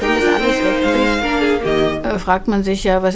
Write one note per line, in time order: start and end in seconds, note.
0.00 0.20 D#4
0.00 0.18 G4
0.00 0.40 A#4
0.00 0.81 G5
0.18 0.39 D4
0.18 0.38 F4
0.39 0.59 C4
0.39 1.21 D#4
0.39 1.21 C5
0.61 0.81 A#3
0.82 1.22 G#3
0.82 1.62 F5
1.21 1.62 A#3
1.21 1.60 D4
1.21 1.40 A#4
1.40 1.61 G#4
1.60 2.04 D#3
1.60 2.00 A#3
1.60 2.02 G4
1.60 2.05 D#5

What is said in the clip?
wenn das alles wegbricht, äh, fragt man sich ja, was